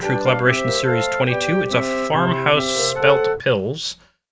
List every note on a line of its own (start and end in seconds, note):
0.00 0.42 G3
0.00 0.45 D4
0.00 0.42 B4
0.00 0.21 G5
0.24 0.44 F5
0.43 0.65 C4
0.43 0.84 G4
0.43 1.29 C5
0.43 0.86 E5
0.65 0.85 A#3
0.84 1.28 A3
0.84 1.26 A4
0.84 1.25 F5
1.25 1.49 B3
1.25 2.12 G4
1.25 1.71 D5
1.25 1.67 G5
1.51 1.69 G3
1.69 2.12 C4
1.69 2.13 C5
1.69 2.12 E5
2.12 2.53 C3
2.12 2.54 E4
2.12 2.52 G4
2.12 2.54 C5
2.52 2.74 C4
2.52 2.95 G4
2.52 3.37 C5
2.52 2.95 E5
2.75 2.96 A#3
2.95 3.39 A3
2.95 3.37 A4
2.95 3.37 F#5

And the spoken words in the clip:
True Collaboration Series 22. It's a farmhouse spelt pils.